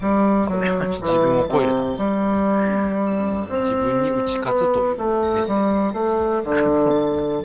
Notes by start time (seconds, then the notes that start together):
0.01 G3
0.48 F#3
1.01 E3
1.47 C3
1.97 G3
3.49 C4
4.45 B3
4.97 A3
5.47 G3
5.93 A3
6.44 D3